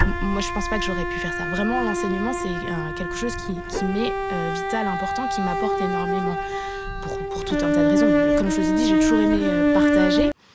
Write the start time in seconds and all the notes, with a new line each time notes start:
0.00 F4
3.76 G4
7.50 D4
8.45 D#4
9.40 D4